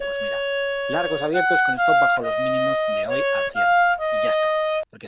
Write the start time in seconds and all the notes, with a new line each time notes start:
0.00 C#5
1.32 F#5
1.76 F5
2.21 D#5
3.07 C#5
3.54 F5
3.97 D#5